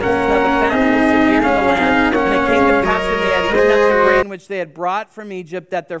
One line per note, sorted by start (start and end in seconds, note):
0.00 0.71 A#3
0.00 0.71 C#4
0.00 0.70 A#4
0.00 0.69 F#5
0.69 1.41 C4
0.69 1.42 D#4
0.69 2.11 G#4
0.69 1.40 D#5
1.42 1.77 C#4
1.42 1.78 C#4
1.42 2.12 F5
1.78 2.12 C4
1.78 2.13 D#4
2.12 2.47 A#3
2.12 2.83 C#4
2.12 3.53 C#5
2.12 2.48 F#5
2.47 2.81 G#3
2.47 2.83 F5
2.81 3.49 F#3
2.81 3.53 A#4
2.81 4.23 D#5
3.49 4.20 G#3
3.49 4.23 C5
3.58 3.90 G#4
3.90 4.23 F#4